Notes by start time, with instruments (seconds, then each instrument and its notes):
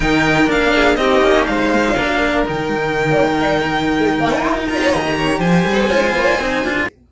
0.00 cello D#3 D#4, violin A#4 G5
0.47 cello A#3 D4, violin F5
0.75 violin G#4
0.95 cello C4 D#4, violin G4 D#5
1.22 cello A#3
1.46 cello G#3, violin C5 F5
1.95 cello A#3 D4, violin A#4
2.45 cello D#3 D#4, violin G5
4.45 cello D#4
4.66 cello F4, violin A#5
4.90 cello D#3 G4, violin D#5
5.17 violin C#5
5.39 cello F3, violin C5 G#5
5.65 cello G3
5.90 cello G#3 F4
6.15 cello A#3
6.38 cello C4 D#4
6.63 cello D4 F4